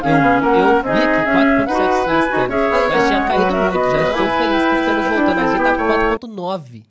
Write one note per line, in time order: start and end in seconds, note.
0.00 0.85 C#4
0.00 0.21 C#4
0.00 0.42 G#4
0.00 0.41 F5
0.21 0.41 B3
0.41 0.81 A#3
0.41 0.83 A#4
0.41 0.84 F#5
0.81 1.23 C4
0.81 1.25 D#4
0.81 1.67 G#4
0.81 1.25 D#5
1.25 1.66 C#4
1.25 1.67 C#4
1.25 1.66 E5
1.66 2.06 D#4
1.66 2.07 F#4
1.66 2.49 B4
1.66 2.07 F#5
2.06 2.26 E4
2.06 2.27 E4
2.06 2.48 G#5
2.29 2.48 D#4
2.29 2.49 F#4
2.48 2.68 C#4
2.48 2.90 G#4
2.48 3.30 C#5
2.48 2.90 E5
2.70 2.91 B3
2.90 3.11 A#3
2.90 3.29 C#4
2.90 3.51 F#5
3.11 3.32 G#3
3.29 4.11 F#4
3.29 3.51 B4
3.35 3.71 F#3
3.51 3.70 A#4
3.51 3.71 E5
3.70 4.12 B3
3.70 5.35 B4
3.70 4.13 D#5
4.13 6.17 E4
4.13 5.15 E4
4.13 4.52 G#5
4.52 6.16 G5
5.15 5.35 D4
5.36 5.56 C4
5.36 5.58 A4
5.56 5.76 B3
5.56 5.77 G4
5.77 6.17 A3
5.77 6.17 C#5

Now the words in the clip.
Eu vou, eu vi aqui 4.7 estrelas estamos. Aí, mas ó. tinha caído muito. Já Não, estou feliz que estamos é que- voltando, mas a gente tá com 4.9.